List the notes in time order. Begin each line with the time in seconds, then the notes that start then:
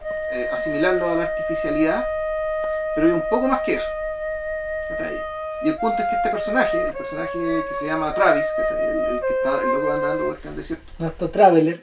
0.00 D#5
5.77 F5
6.33 D#5
6.93 C#5
8.09 D#5
9.21 C5